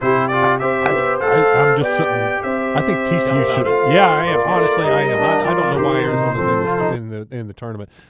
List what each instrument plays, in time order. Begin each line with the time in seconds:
0.01 tuba C3, trombone E4, horn G4, trumpet C5
0.27 trombone F4, trumpet D5
0.59 tuba C4, trombone G4, horn C5, trumpet E5
0.91 tuba B3
1.20 tuba A3, trombone A4, trumpet F5
1.79 tuba B3, trombone G4, horn D5, trumpet G5
2.42 tuba C4, horn C5, trumpet E5
3.35 tuba A#3
3.63 tuba A3, trombone F4, trumpet F5
4.26 tuba A#3, horn A#4, trumpet D5
4.54 tuba A3
4.81 tuba G3, trombone D#4, trumpet D#5
5.17 trombone D4
5.43 tuba F3, trombone F4, trumpet D5
5.75 tuba D#3, trombone G4, trumpet C5
6.03 tuba C3, trombone D#4
6.35 tuba F3, trombone C4, horn A4
6.65 trombone F4
6.79 trombone D#4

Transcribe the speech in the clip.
I, I, I am just. Um, I think TCU should. Yeah, I am. Honestly, I am. I, I don't know why Arizona's in this in the in the tournament,